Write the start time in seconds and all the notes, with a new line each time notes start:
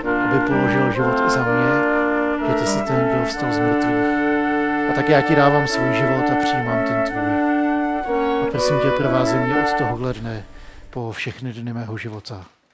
0.00 A#2 D4 F4 A#4
0.49 G3 G4
0.93 A3 C4 F4 C5
1.43 A#3 D4 D5
2.36 A3 A#4 E5
2.64 G3
2.84 A3 C#4 A4
3.32 D3 D4 F#5
5.22 D4
5.67 C#4 E4 E5
6.14 D4 F#5
6.62 A3 C#4 E5
7.08 D4 F#5
8.04 A#3 C#4 C#5
8.51 B3 F#4 B4 D5
9.00 C#4 E4 E5
9.25 A4
9.45 D4 F#5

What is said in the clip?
aby položil život i za mě, že ty jsi ten, kdo vstal z mrtvých. A tak já ti dávám svůj život a přijímám ten tvůj. A prosím tě, provázi mě od tohohle dne po všechny dny mého života.